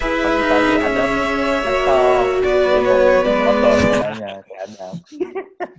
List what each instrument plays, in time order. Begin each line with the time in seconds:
0.00 cello E4, viola G#4, violin B4 E5
0.40 cello D#4
0.79 cello C#4, violin C#5
1.62 cello A#3, viola F#4
2.43 cello B3, violin B4 D5
2.84 violin C#5
3.23 cello G#3, viola B3, violin D5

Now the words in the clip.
pagi-pagi Adam ngetok dia mau minjem motor katanya Adam